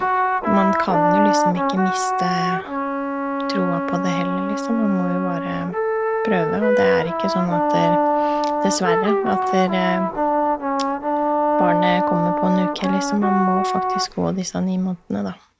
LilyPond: \new Staff \with { instrumentName = "trombone" } { \time 4/4 \tempo 4 = 136 fis'4 e'4 d'4. cis'8 | fis'2 cis'2~ | cis'1~ | cis'4 a'2 b'4 |
e'4 d'2. | a'8 g'8 fis'4 e'4 d'4 | cis'4 d'2.~ | d'4 cis'4 fis'2 | }